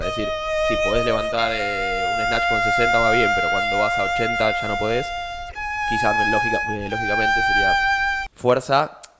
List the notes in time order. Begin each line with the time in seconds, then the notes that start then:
0.01 D#5
1.36 F5
5.55 G#5
6.89 G5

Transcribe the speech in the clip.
Es decir, si podés levantar eh, un Snatch con 60 va bien, pero cuando vas a 80 ya no podés. Quizás lógica, eh, lógicamente sería fuerza.